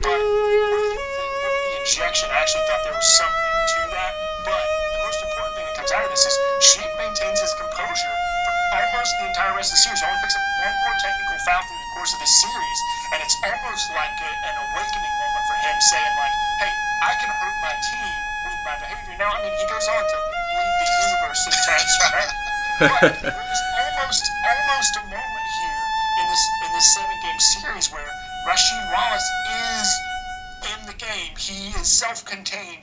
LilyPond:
\new Staff \with { instrumentName = "violin" } { \time 4/4 \tempo 4 = 62 gis'4 cis''4 dis''4 e''4 | dis''2 cis''4 dis''4 | f''2 g''2 | ais''2 gis''2~ |
gis''1 | dis''4 f''4 fis''4 gis''4 | fis''4 gis''4 a''2~ | a''4 fis''2. | }